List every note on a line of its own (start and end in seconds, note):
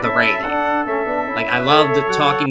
0.00 0.43 C#4
0.00 0.41 E4
0.00 1.46 A4
0.00 0.42 E5
0.42 0.85 D4
0.42 0.86 D4
0.42 0.84 F#5
0.85 1.05 A3
0.85 1.05 C#4
0.85 2.08 E5
1.05 1.25 B3
1.05 1.26 D4
1.25 1.66 C#4
1.25 1.67 E4
1.48 1.68 B4
1.67 2.07 A3
1.67 2.46 A4
1.67 2.46 C#5
2.07 2.46 F#3
2.07 2.46 F#5